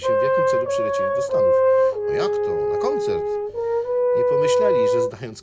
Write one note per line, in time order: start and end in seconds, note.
0.02 0.65 C5
0.65 1.29 C#5
1.29 1.92 C5
1.92 3.52 G#4
3.54 3.84 A#4
3.84 5.11 B4